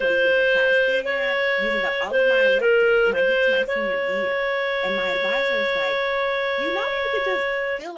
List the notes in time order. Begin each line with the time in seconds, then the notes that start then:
0.00 C5
1.04 C#5
2.10 C5
2.60 A#4
3.13 C5
3.67 C#5